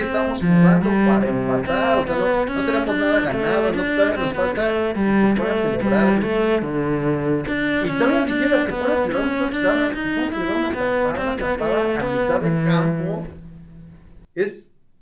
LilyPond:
\new Staff \with { instrumentName = "cello" } { \time 4/4 \tempo 4 = 145 c'4 f4 g4 c4 | c'4 b4 cis'4 d'4 | a4 d'4 c'8 b8 a4 | g4 a4 g4 a4 |
d2 d'4 cis'4 | d'4 b4 cis'4 d'4 | dis'4 e'4 b4 c'8 b8 | a4 b4 e2 | }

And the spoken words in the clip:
Estamos jugando para empatar. O sea, no, no tenemos nada ganado, no todavía nos falta y se pone a celebrar. Es. Y todavía dijera, se pone a celebrar un touchdown, se pone a celebrar una atrapada, una atrapada a mitad de campo. Es.